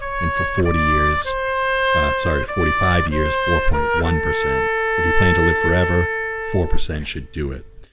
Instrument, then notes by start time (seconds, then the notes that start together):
oboe
0.00 C#5
0.64 D5
1.25 C5
2.47 D5
3.11 C5
3.72 A#4
4.03 A4